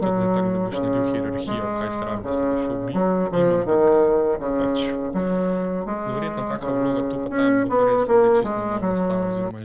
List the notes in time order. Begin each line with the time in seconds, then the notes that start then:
0.00 F#3
0.71 C#3
1.46 G#3
2.23 C#3
2.93 F#3
3.31 F3
3.65 D#3
4.39 C#3
5.13 F#3
5.85 G#3
6.60 C#3
7.29 C#4
7.69 B3
8.07 A#3
8.43 G#3
8.80 F#3